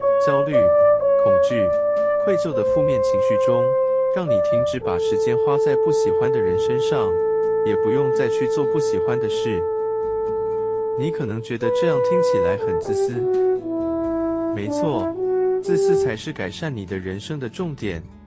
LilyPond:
\new Staff \with { instrumentName = "horn" } { \time 4/4 \tempo 4 = 119 cis''4 d''4 cis''4 d''4~ | d''4 c''2.~ | c''8 d''4 a'2~ a'8~ | a'1~ |
a'1~ | a'2. b'4~ | b'4 a'8 g'8 fis'4 e'4~ | e'4 d'8 e'8 fis'4 g'4 | }